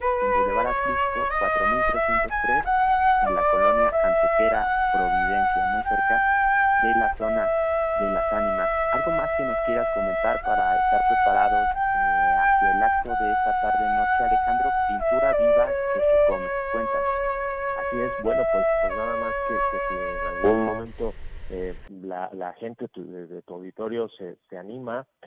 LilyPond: \new Staff \with { instrumentName = "flute" } { \time 4/4 \tempo 4 = 92 b'4 cis''4 dis''4 e''8 gis''8 | fis''4 d''4 e''4 fis''4~ | fis''4 g''2 e''4~ | e''1 |
fis''2 g''2 | fis''2. e''8 d''8 | cis''8 d''8 cis''2. | e''4 cis''2. | }